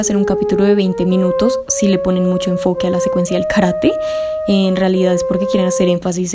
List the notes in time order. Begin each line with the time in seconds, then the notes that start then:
0.00 G#4
0.84 A#4
1.09 C5
1.65 C#5
2.73 C5
3.28 D#5
4.63 C#5
4.93 C5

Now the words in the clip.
hacer un capítulo de 20 minutos sí le ponen mucho enfoque a la secuencia del karate en realidad es porque quieren hacer énfasis